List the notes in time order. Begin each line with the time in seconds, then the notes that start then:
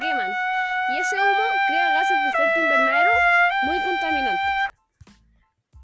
0.00 F#5
1.16 G5
2.34 E5
2.92 F5
3.50 G5